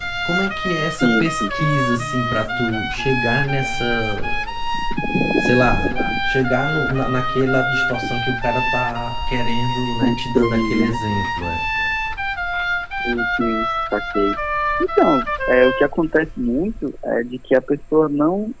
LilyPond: \new Staff \with { instrumentName = "oboe" } { \time 4/4 \tempo 4 = 121 f''4 dis''4 f''8 dis''8 cis''4 | dis''4 f''8 fis''8 gis''4 g''4~ | g''8 gis''8 ais''4 gis''2 | g''4 f''4 dis''4 f''4 |
g''4 a''4 ais''2~ | ais''4 c'''4 ais''4 a''4~ | a''8 g''8 f''4 g''8 f''8 e''4 | f''8 e''8 d''4 e''8. d''16 c''4 | }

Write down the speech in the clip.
Como é que é essa Isso. pesquisa, assim, pra tu chegar nessa sei lá, chegar no, na, naquela distorção que o cara tá querendo, né, te dando aquele exemplo, é. Uhum, saquei. Então, é, o que acontece muito é de que a pessoa não.